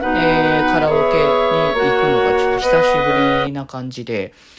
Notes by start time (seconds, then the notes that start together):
0.00 B2 D#4 B4 F#5
0.86 B3 G#4 C#5 E5
1.73 A#3 F#4 F#5
2.61 B3 B4 D#5
3.07 C#4